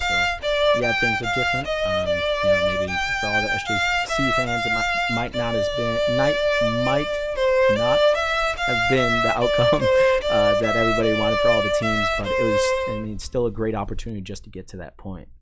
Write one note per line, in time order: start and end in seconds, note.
0.00 0.38 F5
0.42 0.81 D5
0.81 1.22 G5
1.22 1.63 F5
1.64 2.05 D#5
2.05 2.87 D5
2.87 3.65 G5
3.65 4.06 F5
4.08 4.46 E5
4.46 5.28 F5
5.33 7.35 D5
7.35 7.76 C5
7.76 8.14 D5
8.14 8.55 E5
8.57 8.96 F5
8.96 9.37 E5
9.41 9.80 D5
9.80 10.20 C5
10.21 10.62 D5
10.63 11.02 E5
11.02 11.82 D5
11.82 12.22 E5
12.24 13.05 C5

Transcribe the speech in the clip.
So yeah, things are different. Um, you know, maybe for all the SJC fans, it might might not has been night might not have been the outcome uh, that everybody wanted for all the teams, but it was I mean still a great opportunity just to get to that point.